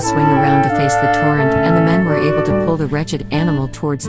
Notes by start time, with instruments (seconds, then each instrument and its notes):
0.00 bassoon C#4, clarinet E4, oboe A4, flute A5
0.35 flute G5
0.68 clarinet D4, bassoon D4, flute F5
1.35 bassoon A3, clarinet C#4, flute E5
2.03 bassoon D3, clarinet F#4, flute D5